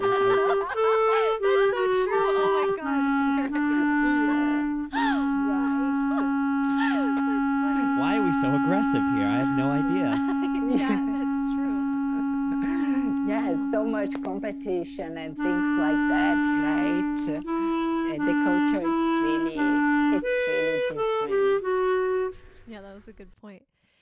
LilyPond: \new Staff \with { instrumentName = "clarinet" } { \time 4/4 \tempo 4 = 86 g'4 a'4 g'8 fis'8 g'4 | cis'4 d'2 cis'4~ | cis'1~ | cis'1~ |
cis'1~ | cis'2 d'2~ | d'4 e'4 d'4 e'4 | d'4 b'4 a'8 g'8 fis'4 | }